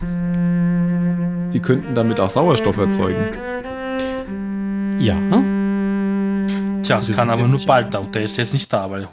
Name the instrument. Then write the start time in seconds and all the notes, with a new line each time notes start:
cello
0.00 F3
1.82 A#3
2.43 A3
2.74 G3
3.03 A3
3.34 B3
3.64 C4
4.26 G3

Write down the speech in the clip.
Sie könnten damit auch Sauerstoff erzeugen. Ja. Tja, es kann aber nur bald da und der ist jetzt nicht da, weil er